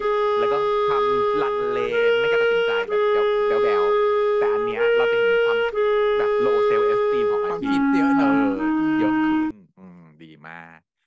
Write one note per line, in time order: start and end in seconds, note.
0.00 1.90 G#4
1.90 2.85 A#4
2.87 4.76 G#4
4.76 5.71 A#4
5.72 7.61 G#4
7.61 8.55 C#4
8.55 9.50 D#4